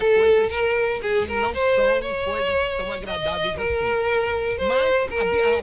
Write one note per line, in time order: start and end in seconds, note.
0.00 0.49 A4
0.49 1.00 A#4
1.02 1.27 G#4
1.28 1.53 A#4
1.54 2.01 C5
2.01 3.03 C#5
3.06 3.56 D#5
3.56 4.57 A#4
4.57 5.08 C5
5.10 5.60 A#4